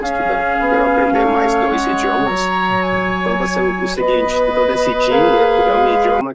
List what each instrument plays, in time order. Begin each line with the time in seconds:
0.00 bassoon C#4, clarinet C#4, oboe G#4, flute F5
0.59 bassoon B3
1.12 bassoon A3, oboe C#5
1.69 bassoon G#3, flute F#5
2.25 bassoon F#3, clarinet F#4, flute A#5
2.82 flute G#5
3.96 bassoon B3, oboe B4, flute D#5
5.08 bassoon A#3, clarinet G#4, flute F5
5.67 bassoon G#3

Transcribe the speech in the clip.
estudar. Quero aprender mais dois idiomas. Okay. Qual vai ser o, o, seguinte? Então decidi estudar um idioma